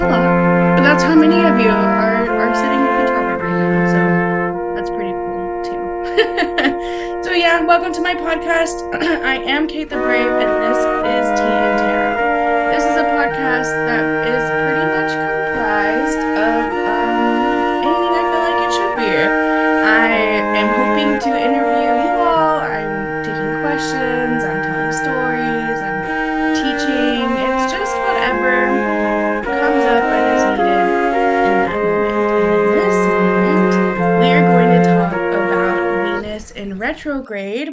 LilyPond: <<
  \new Staff \with { instrumentName = "flute" } { \time 4/4 \tempo 4 = 53 a'4 ais'4 c''2 | d''1~ | d''8. dis''4 f''2 g''16~ | g''2~ g''16 gis''8 ais''4~ ais''16~ |
ais''8. g''4 gis''4 f''4 g''16~ | g''1~ | g''4 gis''4 fis''4 f''4 | dis''2 f''4 cis''4 | }
  \new Staff \with { instrumentName = "trumpet" } { \time 4/4 f'4 e'4 f'4 a'4 | ais'1~ | ais'8. fis'4 b'4 ais'4~ ais'16~ | ais'2.~ ais'8. d''16~ |
d''8. ais'4 c''4 ais'4~ ais'16~ | ais'1 | c''2 ais'4 gis'8 ais'8 | c''2. ais'4 | }
  \new Staff \with { instrumentName = "horn" } { \time 4/4 c'4 ais4 a8 c'8 f'4~ | f'1~ | f'8. dis'2 d'4 dis'16~ | dis'2~ dis'8. f'4~ f'16~ |
f'8. dis'2 d'4 dis'16~ | dis'1~ | dis'4 f'8 dis'8 cis'8 dis'8 f'8 fis'8 | gis'2 a'4 f'4 | }
  \new Staff \with { instrumentName = "cello" } { \time 4/4 f4 g4 a4 f4 | ais1~ | ais8. b8 ais8 gis4 ais4 dis16~ | dis4.~ dis16 dis'4 d'4 ais16~ |
ais8. dis'4 gis4 ais4 dis16~ | dis2. dis'8 d'8 | c'8 ais8 gis4 ais8 c'8 cis'4 | gis4 fis4 f4 ais4 | }
>>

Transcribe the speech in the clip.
a lot. But that's how many of you are are sitting with each other right now. So that's pretty cool too. so yeah, welcome to my podcast. I am Kate the Brave, and this is Tea and Tarot. This is a podcast that is pretty much comprised of um anything I feel like it should be. I am hoping to interview you all. I'm taking questions. I'm telling stories. I'm teaching. It's just whatever comes up and is needed in that moment. And in this moment, we are going to talk about Venus in retrograde,